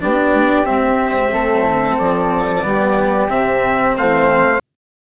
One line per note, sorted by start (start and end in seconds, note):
0.00 0.64 B3
0.00 0.66 D4
0.00 1.32 G4
0.00 0.65 D5
0.64 1.30 C4
0.64 2.62 C4
0.64 1.97 E5
1.32 1.99 A3
1.32 2.64 A4
1.98 2.64 F3
1.98 3.29 D5
2.62 3.29 G3
2.62 3.28 B3
2.62 3.95 G4
3.29 3.95 C3
3.29 4.60 C4
3.29 3.95 E5
3.95 4.60 A3
3.95 4.60 C5
3.95 4.60 F5